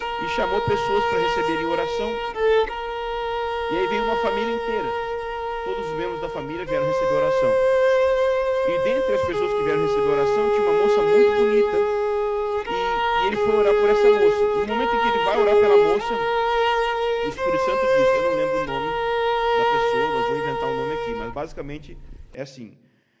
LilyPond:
\new Staff \with { instrumentName = "violin" } { \time 4/4 \tempo 4 = 90 ais'2.~ ais'8 a'8 | ais'1~ | ais'2 c''2~ | c''2 gis'2~ |
gis'2. ais'4 | gis'2 ais'4 gis'4 | ais'2 c''2 | ais'1 | }